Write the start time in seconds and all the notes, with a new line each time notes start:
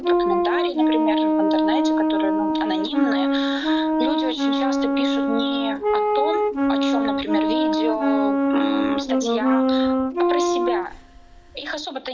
0.00 F4
0.71 D#4
2.88 C#4
3.61 D#4
4.33 C#4
5.80 G#4
6.51 C#4
7.24 D#4
7.96 C#4
9.06 C4
9.22 A#3
9.39 C4
10.12 F4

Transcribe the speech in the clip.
про комментарии, например, в интернете, которые ну, анонимные, люди очень часто пишут не о том, о чем, например, видео, статья, а про себя. Их особо-то